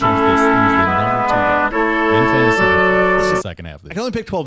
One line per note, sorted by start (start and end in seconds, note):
0.00 0.85 A3
0.00 0.84 C#4
0.00 1.27 E4
0.00 0.84 A4
0.84 1.71 G#3
0.84 1.70 B3
0.84 1.70 B4
1.27 1.70 D4
1.70 2.56 A3
1.70 2.56 E4
1.70 3.42 A4
1.70 2.56 C#5
2.56 3.42 F#3
2.56 3.42 F#4
2.56 3.42 D5